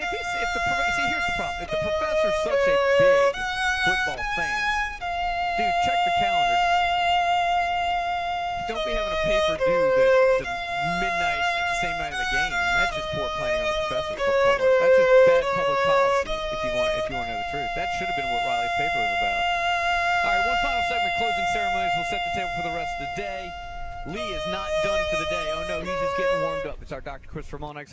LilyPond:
\new Staff \with { instrumentName = "violin" } { \time 4/4 \tempo 4 = 72 f''2 dis''4 cis''4 | fis''4 gis''4 f''2~ | f''2~ f''8 dis''4 c''8~ | c''8 f''2 fis''8 f''8 dis''8~ |
dis''4 cis''8 c''4 cis''4 dis''8~ | dis''8 f''2.~ f''8~ | f''1~ | f''4 dis''2 cis''4 | }